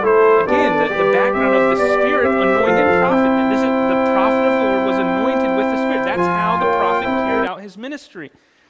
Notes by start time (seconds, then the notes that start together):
0.00 A3 E4 A4 C5
0.46 B3 D4 G4 D5
0.69 A4
0.89 G3 G4 B4
1.33 C4 C5 E5
1.77 B3 D5
2.21 C4 C5 E5
2.56 A#3
2.64 F3 A4 F5
2.75 D4
2.87 F3
3.08 C4 E4 G5
6.14 F3 F4 G#5
6.57 A#3 C#5 G5
7.02 C4 E4 C5
7.28 A#4